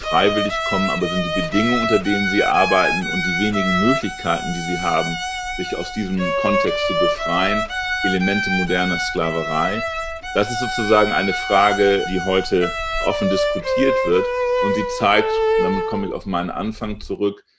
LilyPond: \new Staff \with { instrumentName = "violin" } { \time 4/4 \tempo 4 = 119 dis''4 e''4 dis''4 e''4 | fis''4 gis''4 fis''4 e''4 | fis''1~ | fis''16 cis''4 d''4 e''4 fis''8.~ |
fis''16 g''4 fis''4 e''4.~ e''16~ | e''16 fis''2.~ fis''8.~ | fis''4 e''4 d''4 c''4 | b'2 a'2 | }